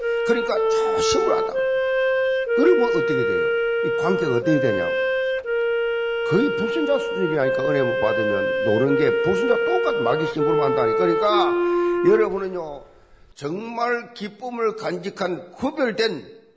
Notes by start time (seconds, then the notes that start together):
0.00 A#4
0.52 A4
1.50 C5
2.46 A#4
4.42 C5
5.44 A#4
7.39 C5
8.86 A#4
10.36 A4
11.29 F4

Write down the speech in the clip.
그러니까 조심을 하다. 그러면 어떻게 돼요? 이 관계가 어떻게 되냐고. 거의 불신자 수준이라니까 은혜 못 받으면 노는 게 불신자 똑같 마귀 심부름 한다니까. 그러니까 여러분은요 정말 기쁨을 간직한 구별된